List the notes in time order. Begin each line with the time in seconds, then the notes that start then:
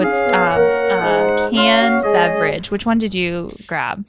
0.00 C#4 G#4 C#5 F5
0.25 B3
0.49 A#3 A#4 F#5
1.01 G#3 D#4 C5
1.53 C#4 F4 C#5 F5
1.80 F#4
2.02 G#3 G#4 D#5